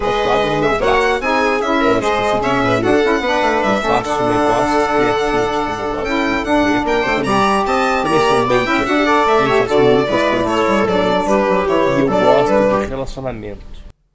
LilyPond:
<<
  \new Staff \with { instrumentName = "violin" } { \time 4/4 \tempo 4 = 149 dis''4. e''8 fis''4 gis''4 | e''4 dis''4 e''4 fis''4~ | fis''4 e''4 fis''2~ | fis''2. g''4 |
fis''4 g''4 ais''4 a''4 | ais''4 g''4 fis''4 e''4 | d''2 cis''4 d''4 | b'4 cis''4 d''4 b'4 | }
  \new Staff \with { instrumentName = "viola" } { \time 4/4 b'2 cis''4 gis'4~ | gis'8 ais'8 c''4 cis''8 b'8 a'4 | b'4. a'2~ a'8~ | a'1~ |
a'4 ais'8 c''8 d''4 dis''4 | d''4. e''4 d''4 cis''8 | a'4 b'4 a'2 | g'2 a'4. g'8 | }
  \new Staff \with { instrumentName = "saxophone" } { \time 4/4 gis'2 fis'4 dis'4 | e'4 gis'2 fis'8 e'8 | d'4. cis'8 d'2~ | d'2. e'4 |
d'2 g'2~ | g'4 fis'8 e'8 fis'16 g'16 a'4 g'8 | fis'4 e'2 d'4~ | d'4 e'4 d'2 | }
  \new Staff \with { instrumentName = "bassoon" } { \time 4/4 gis2 ais4 c'4 | cis'4 gis4 cis'4 d'8 cis'8 | b8 a8 g8 a8 d2~ | d2. cis'4 |
d'4 ais8 a8 g4 c'4 | ais4 b8 cis'8 d'4 a4 | d4 gis4 a8 g8 fis4 | g8 fis8 e4 fis8 d8 g4 | }
>>